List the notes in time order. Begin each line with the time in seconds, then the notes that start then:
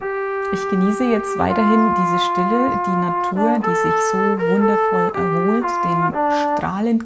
0.00 G4
1.48 F4
3.35 D4
3.62 A4
4.38 A#4
4.61 A4
5.14 G4
5.62 F4
6.13 D4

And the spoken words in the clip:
ich genieße jetzt weiterhin diese Stille, die Natur, die sich so wundervoll erholt, den strahlend